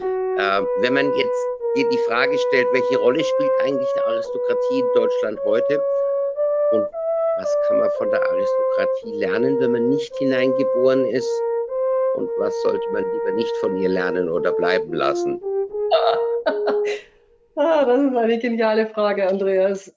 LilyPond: \new Staff \with { instrumentName = "horn" } { \time 4/4 \tempo 4 = 113 fis'4 b'2 ais'4 | b'2 c''4 cis''4 | b'2 cis''2 | d''4 e''4 d''4 c''4~ |
c''4 ais'2 c''4~ | c''4 ais'4 c''4 ais'4~ | ais'2. a'4 | f'4 g'8 gis'8 ais'4 gis'4 | }